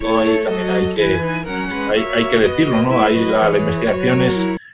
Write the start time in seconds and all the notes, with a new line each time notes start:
0.00 A3 E4 A4 C#5
0.47 F#3 F#4 D#5
0.95 E3 E4 B4 G#5
1.21 D#4
1.43 F#3 C#4 A#4 F#5
1.69 G#3 B4
1.93 A#3 F#4 C#5 E5
2.40 B3 B4 D#5
2.66 A#3
2.88 G#3 E4 E5
3.13 F#3 F#4 D#5
3.38 E3 G#4 C#5
3.87 F#3 F#4
4.12 A#4
4.35 E4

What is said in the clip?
Todo ahí también hay que, hay, hay que decirlo, ¿no? Ahí la, la investigación es,